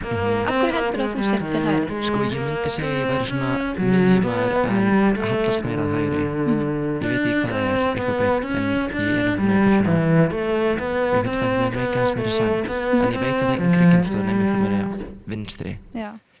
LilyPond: \new Staff \with { instrumentName = "cello" } { \time 4/4 \tempo 4 = 128 ais4 c'8 ais8 gis8 g8 dis4 | gis4 ais4 c'4 cis'4 | fis4 b4 g4 a4 | d2. d'4 |
c'4 b4 cis'4 d'4 | g4 e4 a4 b4 | c'4 b4 a4 b4 | c'4 f4 g2 | }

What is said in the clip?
Mhm. Af hverju heldur að þú sért til hægri? Sko, ég myndi segja að ég væri svona miðjumæður en hallast meira að hægri. Mhm. Ég veit ekki hvað það er, eitthvað beint, en ég, ég er einhvern veginn bara svona, mér finnst það einhvern veginn meika eins meira sens. Mhm. En ég veit samt að yngri kynsluðin er miklu meira vinstri. Já.